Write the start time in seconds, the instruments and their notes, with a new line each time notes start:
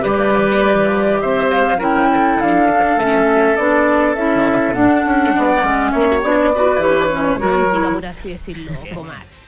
0.00 bassoon G3, clarinet G4, oboe B4, flute D5
1.20 bassoon C4, oboe C5, flute E5
1.50 flute F5
1.78 bassoon C#4, clarinet E4, oboe A#4, flute G5
2.12 oboe A4
2.40 bassoon D4, flute F5
2.69 clarinet D4
2.96 bassoon A3, clarinet C#4, flute E5
3.56 bassoon B3, clarinet D4, flute D5
4.15 bassoon C#4, clarinet E4, flute E5
4.73 bassoon D4, clarinet D4, flute F#5
5.05 bassoon C#4
5.34 bassoon B3, oboe D5
5.61 bassoon G#3, clarinet C#4
5.91 bassoon A#3, oboe C#5, flute E5
6.23 bassoon B3, clarinet D4, flute D5
6.54 clarinet F#4, oboe B4
6.77 bassoon E3, clarinet G4, flute C#5
7.11 clarinet C#4
7.38 bassoon F#3, clarinet F#4, oboe A#4
7.71 clarinet E4